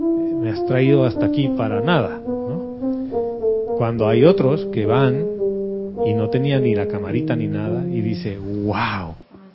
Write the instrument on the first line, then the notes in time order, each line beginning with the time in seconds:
tuba
0.00 E4
0.55 F4
0.84 E4
1.15 D4
1.43 C4
1.69 A#3
2.25 B3
2.81 C4
3.12 A#3
3.40 A3
3.66 A#3
3.98 G#3
4.23 G3
4.82 G#3
5.37 G3
5.97 A#3
6.52 G#3
7.07 D#3
7.65 F3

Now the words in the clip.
me has traído hasta aquí para nada, ¿no? Cuando hay otros que van y no tenían ni la camarita ni nada y dice, wow,